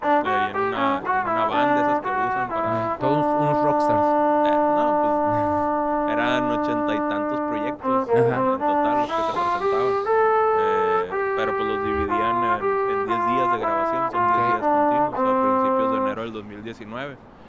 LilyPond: \new Staff \with { instrumentName = "trombone" } { \time 4/4 \tempo 4 = 119 d'8 fis'8 g'8 cis'8 fis'8 e'8 d'4 | fis'4 e'4 d'2~ | d'1~ | d'2.~ d'8 c'8 |
ais8 c'8 d'4 e'8 f'8 g'4 | a'2 g'2 | f'4 g'4 f'4 e'4 | f'4 d'4 c'2 | }